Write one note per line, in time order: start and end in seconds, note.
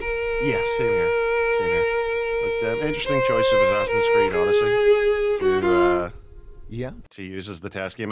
0.00 3.02 A#4
3.04 3.87 C5
3.87 4.30 A#4
4.32 5.40 G#4
5.41 5.62 F#4
5.62 6.05 F4